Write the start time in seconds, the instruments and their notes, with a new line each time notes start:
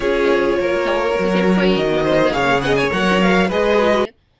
0.00 cello C#4, viola F4, violin G#4 C#5
0.59 cello A#3, violin A#4
1.18 cello F#3, viola F#4
1.75 cello D#3, violin D#5
2.03 violin C5
2.31 cello C#3, viola G#4, violin C#5 F5
2.60 violin D#5 F#5
2.75 violin C#5 G#5
2.90 cello F#3, viola A#4, violin F#5
3.21 violin F5
3.48 cello G#3, viola G#4, violin B4 D#5
3.94 viola F#4